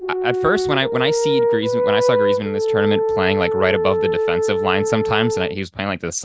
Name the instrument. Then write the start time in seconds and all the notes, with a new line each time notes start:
horn
0.00 F#4
0.81 A#4
1.61 B4
2.42 A4